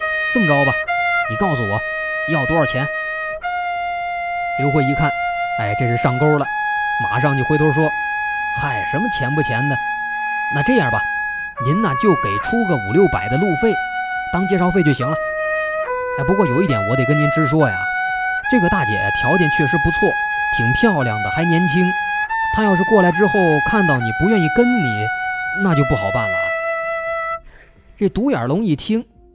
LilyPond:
\new Staff \with { instrumentName = "trumpet" } { \time 4/4 \tempo 4 = 70 dis''4 f''8 dis''2~ dis''8 | f''2.~ f''8 gis''8~ | gis''1~ | gis''4. cis''4 fis''4.~ |
fis''4. dis''4 b'4 e''8~ | e''8 fis''4 gis''2~ gis''8~ | gis''8 fis''8 gis''4 a''4 gis''4 | fis''2 e''2 | }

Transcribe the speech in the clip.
这么着吧，你告诉我要多少钱？”刘慧一看，哎，这是上钩了，马上就回头说：“嗨，什么钱不钱的？那这样吧，您呢就给出个五六百的路费。”当介绍费就行了，哎，不过有一点我得跟您直说呀，这个大姐条件确实不错，挺漂亮的，还年轻。她要是过来之后看到你不愿意跟你，那就不好办了啊。这独眼龙一听，